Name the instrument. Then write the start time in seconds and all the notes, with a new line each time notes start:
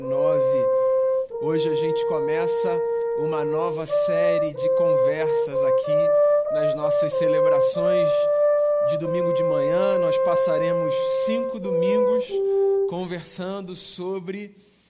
horn
0.00 C5
1.30 A#4
3.87 D5
4.54 C5
5.16 A#4
5.51 C5
5.83 D5
6.45 D#5
6.79 D5
7.11 C5
7.74 D5
9.03 C5
11.62 B4
12.29 G4